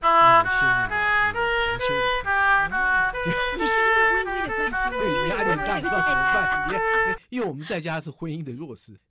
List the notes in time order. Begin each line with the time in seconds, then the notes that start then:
0.02 E4
0.44 F#4
0.89 G#4
1.34 A#4
1.79 B4
2.24 G4
2.70 F#4
3.13 B4
3.58 A4
4.25 G4
4.48 A4
4.71 F#4
4.91 B4
5.37 A4
5.56 G4
5.83 F#4
6.71 A4